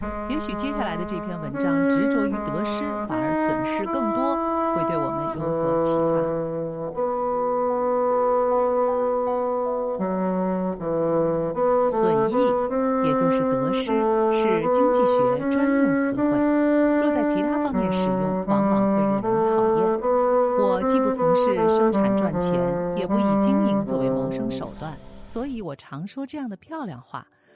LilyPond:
\new Staff \with { instrumentName = "bassoon" } { \time 4/4 \tempo 4 = 78 gis2 cis'4 gis4 | dis'4 e'2 e4~ | e4 b2.~ | b4 fis4 e4 b8 a8 |
b8 c'4. a4 b4 | cis'4 d'2 fis4 | g4 a4 b4 c'8 b8 | a8 g8 f4 g4 c4 | }